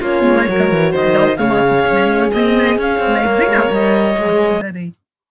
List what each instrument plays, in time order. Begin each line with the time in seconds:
0.00 cello A#3, horn C#4, violin F4, clarinet C#5
0.23 cello G#3
0.48 cello F#3, horn F#4, violin A#4
0.70 cello E3
0.91 cello D#3, violin C5, clarinet D#5
1.36 cello C#3, horn G#4, violin C#5, clarinet F5
1.84 cello C#4
2.32 cello C4, violin D#5, clarinet D#5
2.77 cello C#4, violin C#5, clarinet F5
2.99 cello C4
3.21 cello A#3, horn A#4
3.47 cello G#3
3.70 cello G3, clarinet D#5
4.17 cello G#3, horn G#4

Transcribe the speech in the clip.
likumi laikam automātiski nenozīmē, ka mēs zinām, mm. kā to darīt.